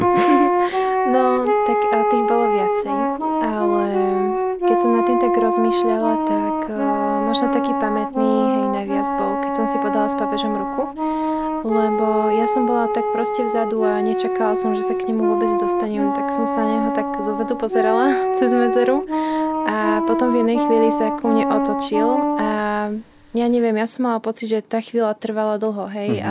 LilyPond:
\new Staff \with { instrumentName = "saxophone" } { \time 4/4 \tempo 4 = 85 f'4 fis'4 gis'2 | cis'8 dis'8 f'8 fis'4 f'4.~ | f'8 dis'4 cis'2 c'8~ | c'8 cis'2. dis'8~ |
dis'8 gis'2. fis'8~ | fis'4. f'4 cis'4.~ | cis'4 fis'2 dis'4 | e'4 d'4 cis'4 d'4 | }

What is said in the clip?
no, tak tých bolo viacej. Ale keď som nad tým tak rozmýšľala, tak uh, možno taký pamätný, hej, najviac bol, keď som si podala s papežom ruku lebo ja som bola tak proste vzadu a nečakala som, že sa k nemu vôbec dostanem, tak som sa na neho tak zozadu pozerala cez medzeru a potom v jednej chvíli sa ku mne otočil a ja neviem, ja som mala pocit, že tá chvíľa trvala dlho, hej, mm-hmm.